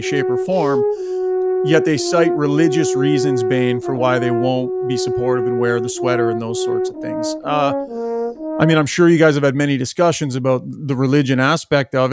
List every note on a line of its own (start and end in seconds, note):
0.00 0.48 F#4
0.49 0.96 G#4
0.96 1.91 F#4
1.94 2.41 F4
2.41 3.82 F#4
3.82 3.94 F4
3.96 4.05 D#4
4.05 4.52 F4
4.54 5.95 F#4
5.95 6.42 F4
6.45 6.93 F#4
6.93 7.41 D#4
7.45 7.87 C#4
7.87 8.34 A#3
8.35 8.82 D#4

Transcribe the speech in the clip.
shape or form yet they cite religious reasons, Bayne, for why they won't be supportive and wear the sweater and those sorts of things. Uh, I mean, I'm sure you guys have had many discussions about the religion aspect of